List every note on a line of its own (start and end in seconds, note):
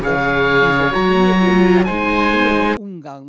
0.00 0.92 C#3
0.00 0.91 G#4
0.00 1.85 C#5
0.00 0.93 F5
0.91 1.87 F#3
0.91 1.37 F#4
0.91 1.84 A#5
1.40 1.87 F4
1.84 2.77 G#3
1.84 2.77 D#4
1.84 2.77 C5
1.84 2.77 G#5